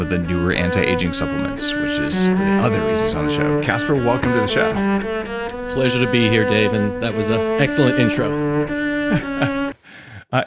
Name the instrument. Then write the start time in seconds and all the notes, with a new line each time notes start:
cello
0.00 D4
0.25 C#4
0.56 B3
1.05 C#4
1.59 D4
2.12 F#3
2.36 G3
2.62 A3
3.12 D3
3.67 D4
3.98 C#4
4.23 B3
4.48 A3
4.75 G3
5.02 A3
5.25 A#3
5.50 B3
7.11 A3
7.64 D4
8.17 D3
8.68 D4
9.21 C#4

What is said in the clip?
of the newer anti aging supplements, which is the other reasons on the show. Caspar, welcome to the show. Pleasure to be here, Dave. And that was an excellent intro. Uh,